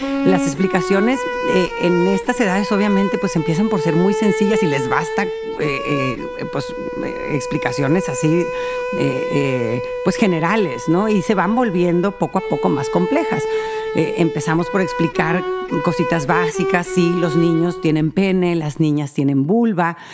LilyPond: \new Staff \with { instrumentName = "violin" } { \time 4/4 \tempo 4 = 107 cis'4 fis'4 b'4 ais'4 | b'2 a'2~ | a'2 cis''4 b'4~ | b'1~ |
b'1~ | b'2 a'2~ | a'2 b'4 fis'4 | b'4 a'8 g'8 fis'2 | }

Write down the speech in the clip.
Las explicaciones eh, en estas edades obviamente pues empiezan por ser muy sencillas y les basta eh, eh, pues explicaciones así pues generales, ¿no? Y se van volviendo poco a poco más complejas. empezamos por explicar cositas básicas, sí, los niños tienen pene, las niñas tienen vulva,